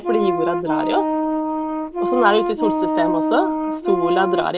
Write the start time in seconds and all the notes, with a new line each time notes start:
0.00 F4
0.62 D#4
1.90 F4
2.54 D#4
3.80 F4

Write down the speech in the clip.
er fordi jorda drar i oss. Og sånn er det ute i solsystemet også. Sola drar